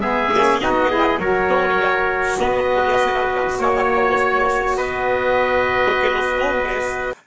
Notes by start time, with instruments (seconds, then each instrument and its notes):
0.00 double bass G#3, saxophone B3, trumpet G#4, oboe E5
0.32 double bass A#3, saxophone C#4
0.60 double bass B3, saxophone D#4, trumpet F#4, oboe D#5
0.89 saxophone E4, trumpet G#4
1.18 double bass F#3, saxophone F#4, trumpet A#4, oboe C#5
2.38 double bass B3, trumpet B4, oboe D#5
3.58 double bass A#3, trumpet C#5, oboe C#5
4.76 double bass B3, trumpet B4, oboe D#5